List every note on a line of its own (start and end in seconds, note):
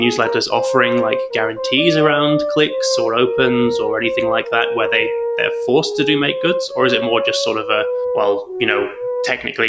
0.00 0.22 G#4
0.22 0.44 A#4
0.48 1.30 C5
1.30 1.52 A#4
1.55 1.77 C5
1.77 2.65 D5
2.67 3.12 C5
3.12 4.00 A#4
4.01 4.43 C5
4.43 5.76 A#4
5.81 6.25 G#4
6.25 6.67 C5
6.67 7.56 C#5
7.58 8.46 B4
8.46 8.91 F#4
8.91 9.31 B4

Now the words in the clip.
newsletters offering like guarantees around clicks or opens or anything like that, where they they're forced to do make goods, or is it more just sort of a well, you know, technically